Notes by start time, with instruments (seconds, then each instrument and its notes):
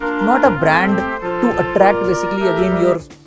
0.00 bassoon A#3, clarinet D4, oboe F4, flute A#4
0.56 bassoon A3, clarinet C4, flute C5
0.90 oboe G4
1.20 bassoon F3, clarinet F4, oboe A4
1.76 bassoon A#3, oboe A#4, flute D5
2.37 bassoon A3, clarinet G4, flute E5
2.69 bassoon G3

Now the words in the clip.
not a brand to attract basically again your